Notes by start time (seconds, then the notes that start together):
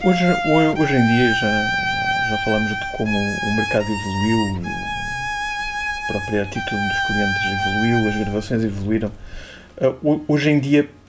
0.00 F5
0.75 G5
3.05 G#5
3.79 A#5
4.63 G#5
6.53 G5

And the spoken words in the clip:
Hoje, hoje em dia já, já, já, falamos de como o mercado evoluiu, a própria atitude dos clientes evoluiu, as gravações evoluíram. Uh, hoje em dia,